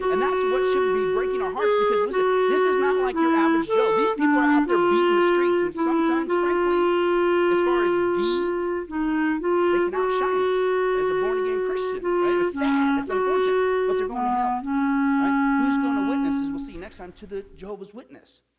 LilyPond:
\new Staff \with { instrumentName = "clarinet" } { \time 4/4 \tempo 4 = 115 fis'2. gis'4 | fis'2 e'4 a'4 | d'4 f'2 e'4 | f'1~ |
f'4 dis'4 f'4 fis'4~ | fis'2. f'4 | cis'4 fis'2 b4 | cis'1 | }